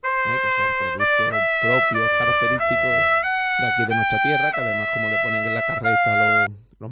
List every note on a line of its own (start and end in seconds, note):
0.03 0.99 C5
0.99 1.31 D5
1.31 1.94 E5
1.94 2.58 D5
2.59 3.23 E5
3.23 3.87 F#5
3.90 4.53 G5
4.53 5.82 E5
5.83 6.47 F5